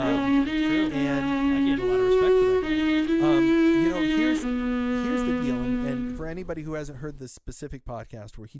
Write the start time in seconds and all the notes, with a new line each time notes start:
0.00 C#4
0.46 D#4
0.90 C#4
1.77 F#4
2.62 D#4
3.07 E4
3.93 D#4
4.42 B3